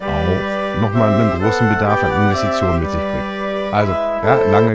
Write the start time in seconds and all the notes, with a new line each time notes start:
0.00 G3 G4 B4 D5
0.91 C4 C5 E5
1.39 B3 A4 F#5
1.66 A3
1.84 B3 G4 D5 G5
2.10 F#5
2.32 C4 E5
2.61 C5
2.78 G3 B4 D5
3.74 G#3 E4 E5
4.21 A3 A4 C5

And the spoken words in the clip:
auch nochmal einen großen Bedarf an Investitionen mit sich bringen. Also, ja, lange,